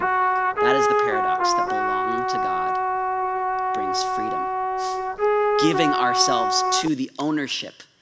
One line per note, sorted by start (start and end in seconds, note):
0.00 0.55 F#4
0.56 1.11 G#4
1.11 1.39 F#4
1.39 1.67 F4
1.67 5.17 F#4
5.18 5.73 G#4
5.73 6.85 F#4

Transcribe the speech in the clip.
That is the paradox that belonging to God brings freedom. Giving ourselves to the ownership